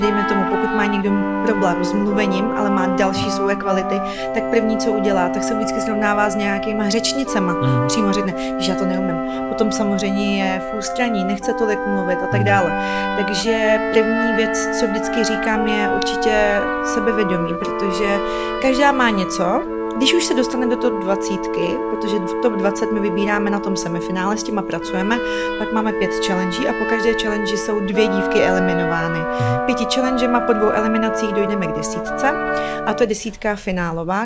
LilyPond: <<
  \new Staff \with { instrumentName = "flute" } { \time 4/4 \tempo 4 = 58 a'4 b'4 c''4 d''4 | e''2. d''4 | e''2~ e''8 f''8 g''4~ | g''4 e''2 fis''4 |
d''2. cis''4~ | cis''1 | b'4 cis''2 e''4 | d''2 cis''4 d''4 | }
  \new Staff \with { instrumentName = "oboe" } { \time 4/4 e'8 fis'8 g'2.~ | g'1~ | g'1 | b'4 a'4. g'8 fis'4~ |
fis'4 b'2 a'4~ | a'1 | b'4 a'2 fis'4~ | fis'4 e'2 fis'4 | }
  \new Staff \with { instrumentName = "clarinet" } { \time 4/4 c'4 d'4 c'4. b8 | c'2. d'4 | c'2. d'4~ | d'4 cis'2. |
d'8 e'8 f'4 e'2~ | e'1~ | e'2. cis'4 | b2 a2 | }
  \new Staff \with { instrumentName = "bassoon" } { \time 4/4 a4 g8 f8 e8 c8 g4 | c2. b4 | c'4 c4 c'4 b4 | g4 a2 ais4 |
b4 a4 gis4 a4~ | a1 | gis4 a2 ais4 | b4 gis4 a4 d4 | }
>>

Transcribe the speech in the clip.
dejme tomu, pokud má někdo problém s mluvením, ale má další svoje kvality, tak první, co udělá, tak se vždycky srovnává s nějakýma řečnicema. Mm. Přímo řekne, že já to neumím. Potom samozřejmě je v ústraní, nechce tolik mluvit a tak mm. dále. Takže první věc, co vždycky říkám, je určitě sebevědomí, protože každá má něco, když už se dostane do top 20, protože v top 20 my vybíráme na tom semifinále, s těma pracujeme, pak máme pět challenge a po každé challenge jsou dvě dívky eliminovány. Uh-huh. Pěti challengema po dvou eliminacích dojdeme k desítce a to je desítka finálová,